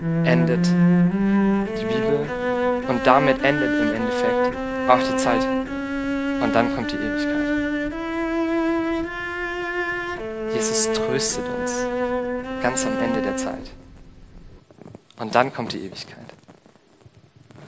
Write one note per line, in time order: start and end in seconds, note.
0.00 0.54 E3
0.54 1.10 F3
1.10 1.66 G3
1.66 2.22 A3
2.27 2.83 B3
2.83 3.39 C4
3.39 3.96 D4
3.96 4.52 B3
4.53 5.66 C4
5.67 6.80 C#4
6.80 7.91 D4
7.91 9.04 E4
9.04 10.17 F4
10.17 11.31 A3
11.31 12.44 B3
12.44 13.57 C4